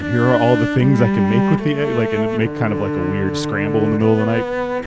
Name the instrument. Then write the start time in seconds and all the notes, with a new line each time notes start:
cello
0.00 D4
0.80 G3
1.58 A3
2.43 D3
4.01 B3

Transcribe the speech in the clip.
and here are all the things I can make with the egg, like, and make kind of like a weird scramble in the middle of the night.